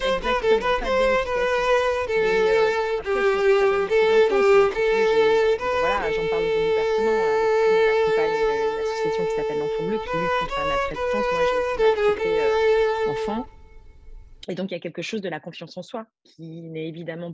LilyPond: \new Staff \with { instrumentName = "violin" } { \time 4/4 \tempo 4 = 143 c''8 b'8 a'8 b'8 c''4 b'4~ | b'4 a'2~ a'16 g'8.~ | g'4~ g'16 a'4 g'4 a'8.~ | a'4~ a'16 b'4 a'4.~ a'16~ |
a'1~ | a'1 | b'4 cis''4 b'2 | a'8 gis'8 a'2. | }